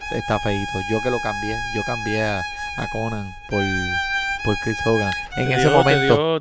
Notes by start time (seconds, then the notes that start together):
0.00 G#5
3.50 G5
4.38 G#5
5.31 F#5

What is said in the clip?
está feito. Yo que lo cambié, yo cambié a, a Conan por, por Chris Hogan. En Te ese dio- momento. Te dio,